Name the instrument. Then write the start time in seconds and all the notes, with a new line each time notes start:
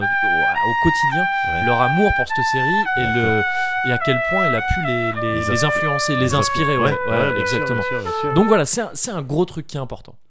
trumpet
0.00 G5
0.54 A#5
1.11 G5
2.28 A5
2.85 F#5
4.00 E5
4.57 F#5
4.84 E5
5.15 D5
6.30 C#5
6.90 B4
8.04 A4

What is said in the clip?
euh, au, au quotidien Ouais. leur amour pour cette série et, le, et à quel point elle a pu les, les, Les les inspi- influencer, les, inspirer. Ouais, ouais, bien sûr, exactement. bien sûr, bien sûr. Donc voilà, c'est un, un gros truc qui est important.